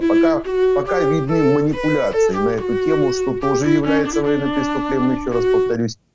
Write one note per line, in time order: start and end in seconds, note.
0.01 0.43 E4
0.44 0.85 F#4
0.85 1.28 G4
1.28 1.71 A4
1.73 2.12 B4
2.12 2.33 A4
2.33 2.54 G4
2.58 3.41 F#4
3.41 3.62 G4
3.64 3.83 E4
3.83 4.04 C#4
4.05 4.12 D4
4.12 4.23 E4
4.24 5.31 D4
5.31 5.74 F#4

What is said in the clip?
Пока пока видны манипуляции на эту тему, что тоже является военным преступлением, еще раз повторюсь.